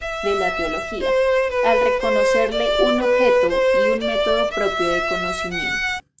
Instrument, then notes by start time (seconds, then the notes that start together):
violin
0.01 E5
1.00 C5
1.50 B4
1.99 C5
2.51 D5
3.00 B4
3.48 C5
4.00 D5
4.50 E5
5.50 F#5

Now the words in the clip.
de la teología, al reconocerle un objeto y un método propio de conocimiento.